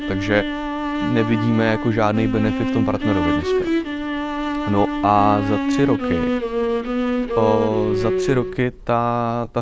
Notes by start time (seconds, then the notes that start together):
0.00 D4
2.12 C4
3.01 D4
3.42 F#4
3.64 E4
3.84 D4
5.14 C#4
5.99 B3
6.41 A#3
6.84 B3
7.29 A#3
7.70 F#3